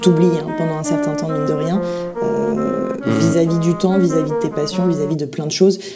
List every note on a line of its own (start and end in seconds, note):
0.00 0.42 A#3
0.46 0.83 D#4
0.83 1.26 D4
1.28 1.70 C4
1.72 2.14 F3
2.14 2.55 A#3
2.55 2.98 C4
2.99 3.42 C#4
3.46 3.87 G#3
3.87 4.08 C#4
4.08 4.28 C4
4.28 4.50 A#3
4.50 4.70 G#3
4.70 5.13 F#3